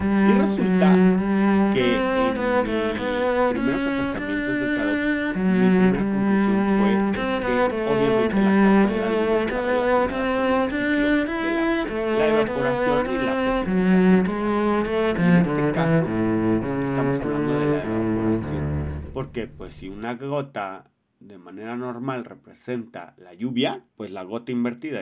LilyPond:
\new Staff \with { instrumentName = "cello" } { \time 4/4 \tempo 4 = 101 g4 fis4 g4 c'4 | b8 a8 b4 cis'4 d'4~ | d'4 fis4 g2 | c'8 b8 a4 g4 a4 |
b4 c'4 d'4 e'4 | a4 b4 c'4 fis4 | gis4 a8 f8 d8 e8 a,4 | cis4 d4 a,4 d,4 | }